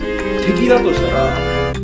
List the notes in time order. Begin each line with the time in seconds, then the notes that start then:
0.00 G#3 D#4 G#4 C5
0.21 G3
0.44 F3 F4
0.65 G3 A#4
0.86 A3 C5 F5
1.09 B3 G4
1.31 G#4 D5